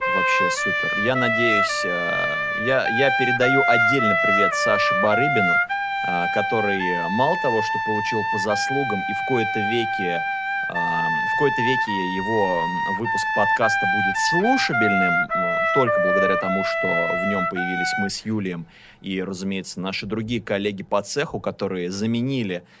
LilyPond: \new Staff \with { instrumentName = "trumpet" } { \time 4/4 \tempo 4 = 106 c''4 d''4 e''4 d''4~ | d''4 g''4 f''4 e''4 | d''4 f''4 g''2 | a''2. g''4~ |
g''2. a''4~ | a''4 ais''2 a''4 | g''4 a''8 g''8 f''4 e''4 | d''4 e''2 fis''4 | }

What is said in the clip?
Вообще супер. Я надеюсь, э, я, я передаю отдельный привет Саше Барыбину, э, который мало того, что получил по заслугам и в кои-то веке в кои-то веке его выпуск подкаста будет слушабельным только благодаря тому, что в нем появились мы с Юлием и, разумеется, наши другие коллеги по цеху, которые заменили